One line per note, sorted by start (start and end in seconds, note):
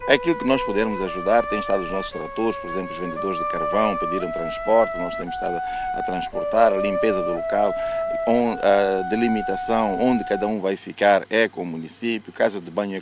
0.00 1.05 B4
1.05 2.10 D5
2.11 3.15 C#5
3.15 4.18 D5
4.18 5.23 E5
5.24 6.30 F#5
6.32 7.36 D5
7.36 8.41 E5
8.43 10.52 F#5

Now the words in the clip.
Aquilo que nós pudermos ajudar tem estado os nossos tratores, por exemplo, os vendedores de carvão pediram transporte, nós temos estado a, transportar, a limpeza do local, a delimitação onde cada um vai ficar é com o município, casa de banho é